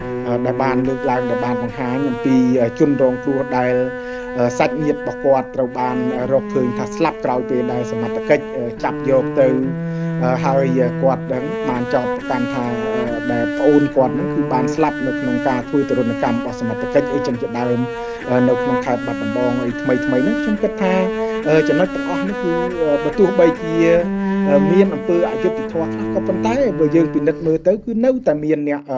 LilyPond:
\new Staff \with { instrumentName = "cello" } { \time 4/4 \tempo 4 = 70 b,4 b4 ais4 b4~ | b2~ b8. a8 gis8.~ | gis16 a2 d4 e8.~ | e4~ e16 a8 b8 cis'8 a8 d'8.~ |
d'16 d4 d'4 cis'4 b8.~ | b16 ais4 b8. cis'4 d'4 | a4 d'8 cis'8 b8 ais8 b8 a8 | g4 a4 a,4 d4 | }